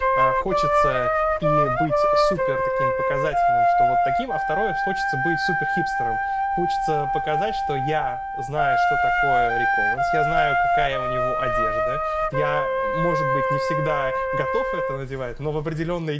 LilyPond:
\new Staff \with { instrumentName = "flute" } { \time 4/4 \tempo 4 = 128 c''4 d''4 dis''4 d''8 dis''16 f''16 | d''4 c''2 f''4~ | f''4 g''2.~ | g''1~ |
g''2~ g''16 f''4.~ f''16~ | f''16 g''4 f''2 dis''8.~ | dis''2~ dis''16 c''4.~ c''16~ | c''1 | }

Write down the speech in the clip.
э, хочется и быть супер таким показательным, что вот таким, а второе, хочется быть супер хипстером. Хочется показать, что я знаю, что такое Рик я знаю, какая у него одежда, я, может быть, не всегда готов это надевать, но в определенные